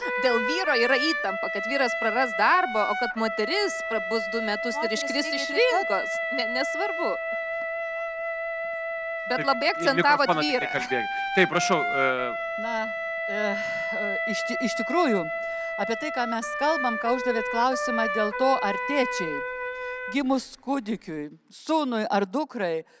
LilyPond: \new Staff \with { instrumentName = "trumpet" } { \time 4/4 \tempo 4 = 95 b'4 d''4 e''2 | fis''4 e''2.~ | e''1~ | e''1~ |
e''16 fis''4 g''4 f''4 e''8.~ | e''1~ | e''2 d''4 b'4 | d''4 b'2. | }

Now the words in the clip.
Dėl vyro yra įtampa, kad vyras praras darbą, o kad moteris bus du metus moteris ir iškris iš rinkos. Ne, nesvarbu. Bet Taip, labai akcentavo vyrą. Taip, prašau. Uh... Na, e, iš, iš tikrųjų, apie tai, ką mes kalbam, ką uždavėt klausimą dėl to, ar tėčiai gimus kūdikiui, sūnui ar dukrai